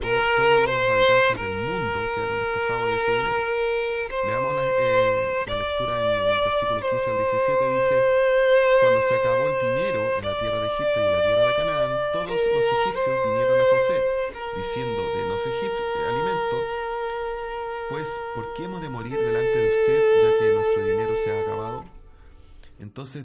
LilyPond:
\new Staff \with { instrumentName = "violin" } { \time 4/4 \tempo 4 = 88 ais'4 c''4 ais'2~ | ais'2 c''2 | d''2 c''2~ | c''2. d''4~ |
d''2 ais'4 c''4~ | c''4 ais'2.~ | ais'1 | a'1 | }